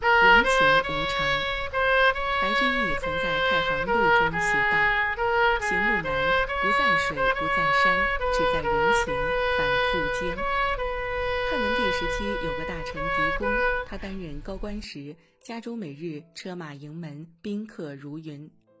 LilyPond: \new Staff \with { instrumentName = "oboe" } { \time 4/4 \tempo 4 = 139 ais'4 c''4 cis''2 | c''4 cis''2 c''4~ | c''4 ais'4 gis'2 | ais'4 gis'4 c''4 cis''4~ |
cis''8 c''8 cis''2 b'4 | ais'4 b'2. | cis''4 b'2.~ | b'2 cis''4 b'4 | }